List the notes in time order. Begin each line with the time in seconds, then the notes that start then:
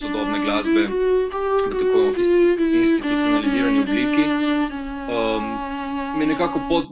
0.01 D4
0.64 E4
0.87 F#4
1.31 G4
1.71 F#4
2.15 F4
2.57 E4
3.02 D4
3.42 C#4
3.86 D4
4.70 C#4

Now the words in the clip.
sodobne glasbe v tako institu, institucionalizirani obliki. Um, nekako, pot,